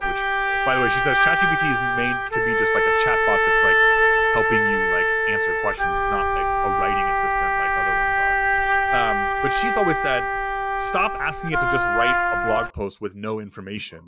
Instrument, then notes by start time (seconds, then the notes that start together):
oboe
0.00 G4
2.31 A4
5.77 G4
11.51 F4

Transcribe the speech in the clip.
Which, by the way, she says ChatGPT is made to be just like a chatbot that's like helping you like answer questions. It's not like a writing assistant like other ones are. Um, but she's always said, stop asking it to just write a blog post with no information.